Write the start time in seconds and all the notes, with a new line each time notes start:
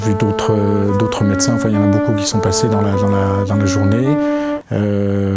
0.00 A3
0.86 B3
1.16 C#4
1.72 D4
2.31 A3
2.90 B3
3.46 C#4
4.03 D4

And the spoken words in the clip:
vu d'autres, d'autres médecins. Enfin, il y en a beaucoup qui sont passés dans la, dans la, dans la journée.